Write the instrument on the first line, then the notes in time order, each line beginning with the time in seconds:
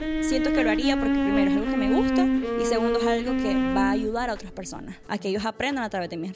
viola
0.00 D#4
0.81 C#4
1.63 C4
2.43 A#3
3.25 C4